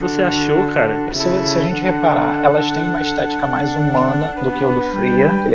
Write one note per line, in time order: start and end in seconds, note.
0.00 1.09 D3
0.00 1.13 D4
0.00 1.14 F#4
0.00 1.12 A4
1.12 1.69 C#3
1.12 1.69 E4
1.12 4.35 A4
1.12 1.69 E5
1.69 3.39 D3
1.69 5.51 D4
1.69 4.94 F#5
3.40 4.37 D4
4.35 4.92 B3
4.35 5.48 B4
4.92 5.48 G3
4.92 5.51 G5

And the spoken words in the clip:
você achou, cara? Se, se a gente reparar, elas têm uma estética mais mais humana do que o do Freya. Ele